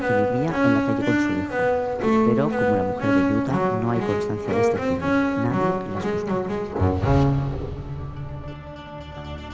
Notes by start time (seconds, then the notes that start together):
0.00 B3
0.51 C#4
1.01 D4
1.50 B3
2.02 A3
2.51 B3
3.00 C#4
3.51 F#3
3.99 G#3
4.51 A#3
4.77 C4
5.00 C#4
5.51 F#3
6.02 G#3
6.27 F#3
6.48 G#3
6.77 F#2
7.03 C#3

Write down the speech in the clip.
que vivía en la calle con su hijo, pero como la mujer de Utah no hay constancia de este crimen, nadie las buscaba.